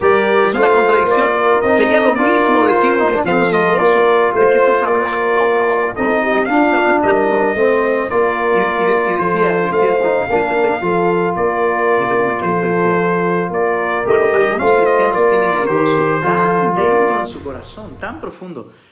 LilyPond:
<<
  \new Staff \with { instrumentName = "trumpet" } { \time 4/4 \tempo 4 = 111 d''4 f''4 d''4 dis''4 | d''4 c''4 f''8 dis''8 d''4 | c''4 d''2 dis''4 | f''4 dis''2 d''4~ |
d''4 c''4 f''2~ | f''4 d''2 c''4~ | c''4 d''4 dis''4 f''8 dis''8 | d''4 c''2 d''4 | }
  \new Staff \with { instrumentName = "horn" } { \time 4/4 ais'4 c''4. ais'4 a'8 | ais'2 a'4 ais'4 | c''4 ais'2 a'8 g'8 | f'4 ais'4 c''4 ais'4~ |
ais'4 a'4 c''4 ais'4 | a'4 ais'2 a'4~ | a'4 ais'2 c''4 | ais'2 a'4 ais'4 | }
  \new Staff \with { instrumentName = "trombone" } { \time 4/4 g'4 f'2 dis'4 | f'4. dis'16 d'16 c'8 f'4.~ | f'2. dis'4 | d'2 c'4 f'4~ |
f'2~ f'8 dis'8 d'4 | f'1~ | f'2 g'4 f'4~ | f'4 g'4 f'2 | }
  \new Staff \with { instrumentName = "tuba" } { \time 4/4 g4 a4 ais4 c'4 | d'8 dis'8 f'4 f4 ais4 | a4 ais2 c'4 | d'4 g4 a4 ais4~ |
ais4 f4 a4 ais4 | f4 ais2 f4~ | f4 ais4 a8 g8 a4 | ais4 dis4 f4 ais4 | }
>>